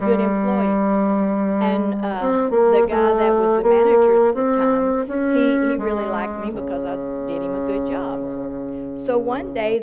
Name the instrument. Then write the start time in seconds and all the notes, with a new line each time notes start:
bassoon
0.00 G3
2.20 C4
2.50 A#3
2.90 A3
3.62 A#3
4.34 C4
5.07 C#4
5.77 G#3
6.54 C#3